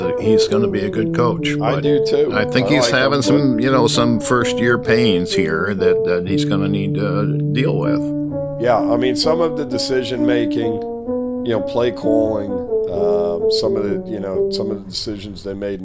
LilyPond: \new Staff \with { instrumentName = "tuba" } { \time 4/4 \tempo 4 = 130 b8 a8 g8 fis8 e4 d4 | a4 b4 cis'4 d'4 | d8 d'8 cis'8 b4 a4 g8~ | g8 a4 d2~ d8~ |
d4 d'4 cis'4 d'4 | b4 cis'4 d'4 ais4 | b4 cis'4 d'8 cis'8 b8 a8 | gis4 a8 g8 fis4 g4 | }